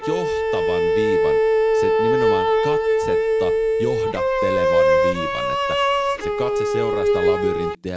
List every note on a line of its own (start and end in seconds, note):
0.00 4.14 A4
4.15 5.14 C5
5.14 6.18 C#5
6.20 7.75 G#4